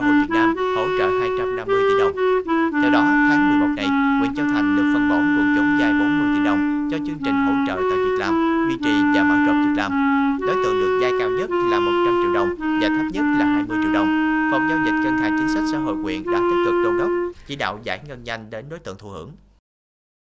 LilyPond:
\new Staff \with { instrumentName = "clarinet" } { \time 4/4 \tempo 4 = 111 d'8 e'8 fis'2 g'4 | fis'8 e'8 d'2 cis'4 | d'1~ | d'4~ d'16 cis'4 fis'4 e'8.~ |
e'16 d'2 cis'4 fis'8.~ | fis'4~ fis'16 f'2 dis'8.~ | dis'16 d'4 dis'2~ dis'8.~ | dis'2 f'2 | }